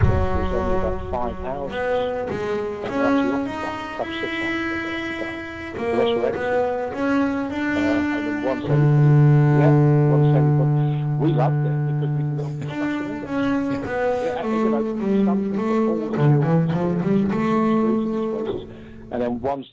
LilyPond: \new Staff \with { instrumentName = "double bass" } { \time 4/4 \tempo 4 = 104 fis2. b4 | gis4 cis'4 dis'4 e'4~ | e'2 ais4 b4 | cis'4 d'2 d4~ |
d1~ | d2 d'4 cis'4 | b4 a4 g4 a4 | d8 e8 f8 g8 a2 | }